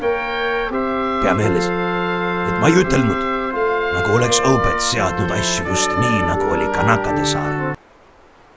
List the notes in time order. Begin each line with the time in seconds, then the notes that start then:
0.00 A#3 A#4 C#5 G5
0.69 C4 G4 C5 E5
1.40 F3 A4 F5
2.83 C4 G4 E5
3.51 A3 F4 F5
4.23 A#3 D5
4.58 A#4
4.94 F3 A4 C5
5.29 E4
5.64 F#3 D4 D5
6.33 G3 A#4
6.71 G4
7.06 D3 A4
7.41 F#4
7.57 C4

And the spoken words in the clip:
pea meeles, et ma ei ütelnud, nagu oleks Obed seadnud asju just nii, nagu oli Kanakade saarel.